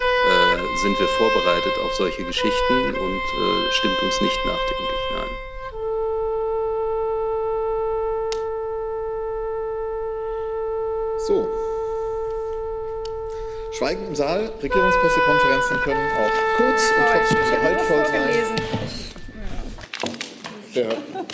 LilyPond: \new Staff \with { instrumentName = "oboe" } { \time 4/4 \tempo 4 = 102 b'4 c''2. | b'4 c''2.~ | c''4.~ c''16 a'2~ a'16~ | a'1~ |
a'1~ | a'1~ | a'4 b'2 a'4~ | a'1 | }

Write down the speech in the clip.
äh, sind wir vorbereitet auf solche Geschichten und äh, stimmt uns nicht nachdenklich. Nein. So, Schweigen im Saal. Regierungspressekonferenzen können auch kurz und trotzdem gehaltvoll sein. Ja,